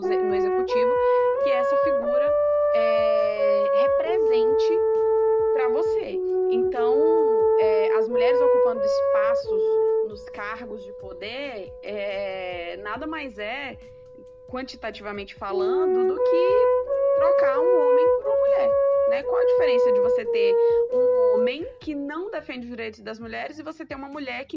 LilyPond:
\new Staff \with { instrumentName = "horn" } { \time 4/4 \tempo 4 = 89 fis'4 b'4 cis''4 d''4~ | d''4 cis''4 a'2~ | a'4 fis'4 a'2 | b'4 cis''4 a'4 b'4~ |
b'1~ | b'2. fis'4 | b'4 cis''4 b'4 cis''4~ | cis''8 b'4. ais'4 b'4 | }